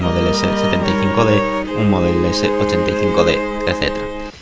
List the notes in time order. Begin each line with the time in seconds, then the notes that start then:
0.00 G3 A#3 A#4 D#5
0.82 D#4 C#5
1.66 G#3 G#4 C5